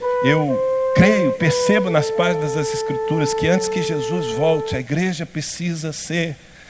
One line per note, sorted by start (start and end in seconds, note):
0.00 0.46 B4
0.47 1.39 C5
1.39 1.85 B4
1.85 4.85 A4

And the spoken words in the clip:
eu creio, percebo nas páginas das escrituras que antes que Jesus volte, a igreja precisa ser